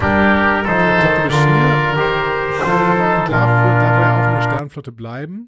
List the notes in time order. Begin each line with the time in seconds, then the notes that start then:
0.00 G3 D4 G4 A#4
0.63 F3 D#4 A4 C5
1.01 D#3
1.29 D3 F4 A#4 D5
1.95 D#3 G4 C5
2.63 F3 F4 A4
2.97 D#4
3.29 A#2 D4 F4 A#4